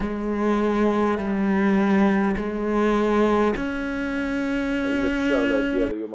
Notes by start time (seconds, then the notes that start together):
0.00 G#3
1.18 G3
2.36 G#3
3.56 C#4